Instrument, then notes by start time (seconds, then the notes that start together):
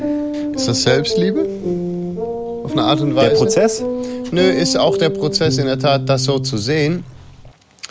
tuba
0.00 D4
0.55 C4
0.86 A#3
1.08 A3
1.34 G3
1.63 F3
2.16 A#3
2.69 D#4
3.27 A3
3.78 B3
4.37 C4
4.85 G3
5.43 C3